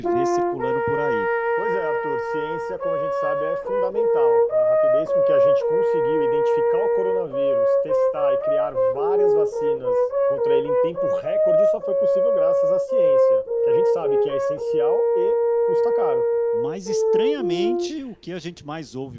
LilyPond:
\new Staff \with { instrumentName = "horn" } { \time 4/4 \tempo 4 = 107 f'4 ais'2.~ | ais'4 cis''4. b'8 ais'4 | dis''4 cis''4 ais'2~ | ais'4 cis''4 c''8 cis''8 dis''8 c''8 |
gis'4 ais'8 b'8 cis''8 ais'8 b'8 cis''8 | dis''4 cis''2 c''4 | ais'4 gis'8 cis''8 ais'2~ | ais'2 a'4 f'4 | }